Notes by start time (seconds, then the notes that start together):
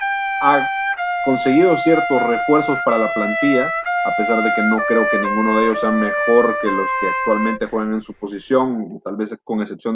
0.00 G5
0.97 F5
2.88 E5
3.84 F5
4.77 D5
5.24 C5
5.73 D5
6.65 C5